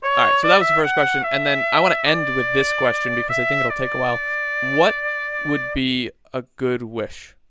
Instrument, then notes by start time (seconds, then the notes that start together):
trumpet
0.02 C#5
0.43 D5
0.61 E5
0.83 F#5
1.23 E5
2.05 D5
3.29 E5
3.69 D5